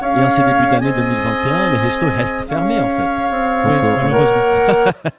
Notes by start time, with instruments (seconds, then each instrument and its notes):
0.00 bassoon C#4, clarinet G#4, oboe C#5, flute F5
0.78 bassoon C4, oboe D#5, flute G#5
2.47 bassoon C#4, oboe C#5, flute F5
3.30 bassoon C4
4.09 bassoon A#3, clarinet A#4, flute F#5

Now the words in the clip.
Et en ces débuts d'année 2021, les restos restent fermés en fait. Oui, euh, en- malheureusement.